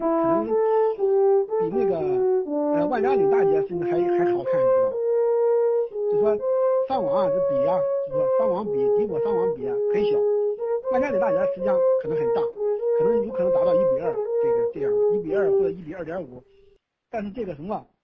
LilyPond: \new Staff \with { instrumentName = "horn" } { \time 4/4 \tempo 4 = 122 e'4 a'4 g'4 a'8 g'8 | fis'4 d'4 g'4. f'8~ | f'4 c''4 ais'2 | gis'4 c''4 cis''2~ |
cis''8 c''4 gis'4 ais'4 gis'8~ | gis'4. ais'8 c''8 cis''4 c''8~ | c''8 ais'4 gis'8 ais'4 c''4~ | c''8 ais'16 gis'16 ais'4 gis'4 g'4 | }